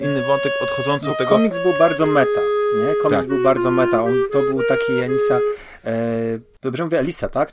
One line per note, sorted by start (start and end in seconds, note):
0.00 1.01 C#5
1.02 1.50 D#5
1.50 2.00 C#5
2.00 3.26 G#4
3.26 3.52 F#4
3.53 4.02 F4
4.02 4.27 G4
4.29 4.54 G#4
4.55 5.05 A#4
5.05 5.55 G#4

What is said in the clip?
inny wątek odchodzący Bo od tego. komiks był bardzo meta, nie? Komiks Tak. był bardzo meta. On, to był taki Elisa, e, dobrze mówię Elisa, tak?